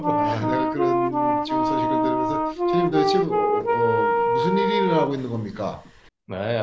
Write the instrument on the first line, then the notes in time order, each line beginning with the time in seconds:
saxophone
0.00 D4
0.38 D#4
0.75 F4
1.10 D4
1.45 D#4
2.54 F4
2.89 G4
3.26 G#4
3.64 A#4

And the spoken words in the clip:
아, 내가 그런 지금 소식을 들으면서 주님 도대체 어, 어, 무슨 일이 일어나고 있는 겁니까? Né?